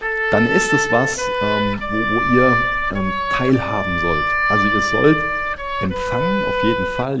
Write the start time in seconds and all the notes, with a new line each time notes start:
0.01 A4
1.17 B4
1.80 D5
2.94 C#5
3.52 D5
5.57 C#5
5.89 B4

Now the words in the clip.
dann ist es was, ähm, wo, wo, ihr ähm, teilhaben sollt. Also ihr sollt empfangen, auf jeden Fall.